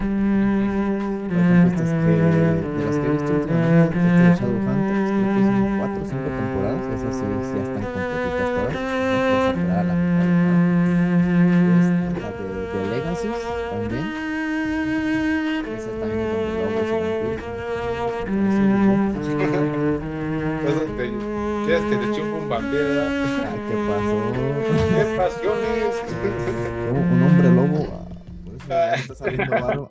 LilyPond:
\new Staff \with { instrumentName = "cello" } { \time 4/4 \tempo 4 = 69 g4. f8 e4 d4 | e8 f8 g2 c4~ | c4 b4 c'4 f4~ | f2 ais2 |
dis'2 a2 | ais4 g4 d4 dis4 | gis2 cis'4 gis4 | a4 ais4 ais,4 f4 | }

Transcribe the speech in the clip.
Ujú. Por ejemplo, estas que de las que he visto últimamente, esta de Shadowhunters, creo que son cuatro o cinco temporadas, esas sí ya están completitas todas, no te vas a quedar a la mitad de nada. Este, la de, de Legacies también, esa también es de hombre lobos y vampiros, como que tengo algo contra eso, güey, yo. Ah, Entonces, te- ¿quieres que te chupe un vampiro, verdad? ah, ¿qué pasó? ¡Qué pasiones! Como un hombre lobo, ah, por eso ya me está saliendo varo.